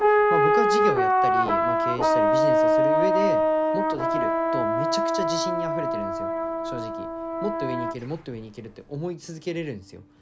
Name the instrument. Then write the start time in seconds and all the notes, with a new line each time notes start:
trombone
0.00 G#4
0.96 F#4
1.48 E4
2.00 D#4
3.97 E4